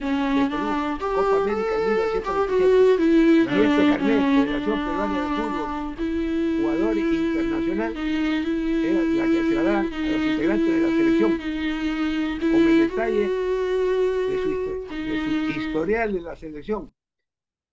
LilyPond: \new Staff \with { instrumentName = "viola" } { \time 4/4 \tempo 4 = 121 cis'4 d'4 g'4 a'4~ | a'8 g'8 fis'4 e'4 d'4 | cis'4 d'2. | e'1 |
dis'4 e'2. | dis'4 e'2 dis'4~ | dis'4 e'4 fis'2~ | fis'2 dis'2 | }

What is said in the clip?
de Perú, Copa América en 1927. Claro, y este carnet, Federación Peruana de Fútbol, jugador internacional, era la que se la daban a los integrantes de la selección, con el detalle de su, de su historial en la selección.